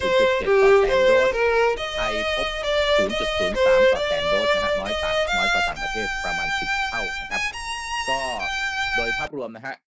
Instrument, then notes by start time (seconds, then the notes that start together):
violin
0.00 C5
0.45 G4
0.88 C5
1.32 A#4
1.76 D#5
2.63 D5
3.09 D#5
3.54 C5
3.95 D5
4.85 D#5
5.27 F5
5.76 G5
7.30 G#5
7.52 A#5
8.39 G5